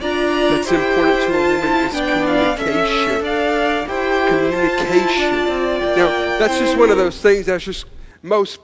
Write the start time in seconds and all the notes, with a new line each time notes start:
0.00 D4 F4 D5 A#5
0.63 E4 G4 C5 G5
1.27 F4 A5
1.59 E4
1.91 B3 D4 D5 G5
2.26 F5
2.56 C#4 A4 E5
3.20 D4 D5 F5
3.87 E4 G4 C5 G5
4.51 F4 A5
4.86 E4
5.16 D4 D5
5.47 C4
5.78 A#3 G5
6.45 C4 E4 C5
6.78 A#4